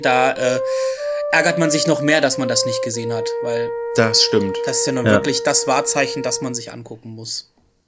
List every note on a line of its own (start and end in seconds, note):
0.00 0.32 A#4
0.34 0.97 C5
0.97 2.26 D5
2.29 2.93 C5
2.93 6.80 A#4